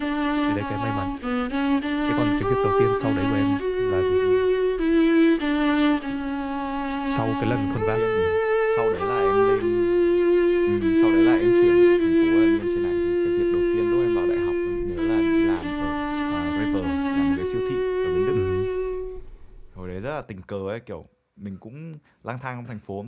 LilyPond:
\new Staff \with { instrumentName = "viola" } { \time 4/4 \tempo 4 = 100 d'4 cis'4 b8 cis'8 d'4 | g'4 cis'4 fis'2 | e'4 d'4 cis'2~ | cis'4 a'2 g'4 |
f'2 e'4 f'4 | e'4 f'2.~ | f'4 e'4 d'2 | cis'4 fis'2. | }